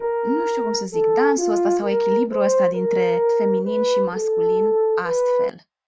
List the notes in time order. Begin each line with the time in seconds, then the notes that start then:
0.00 A#4
0.92 A4
1.37 F4
1.82 A#4
2.30 C5
2.73 A#4
3.65 B4
4.12 A4
5.04 B4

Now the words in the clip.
nu știu cum să zic, dansul ăsta sau echilibrul ăsta dintre feminin și masculin astfel.